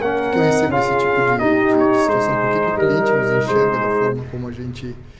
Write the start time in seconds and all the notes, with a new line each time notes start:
0.00 A#3 C#4 A#4 F#5
0.32 C4 D#4
0.68 C#4 F4 G#4 F5
1.38 D#4 G4 D#5
1.78 C#5
2.06 G#3 G#4 C5
2.76 G3 A#4
3.47 G#3 G#4 C5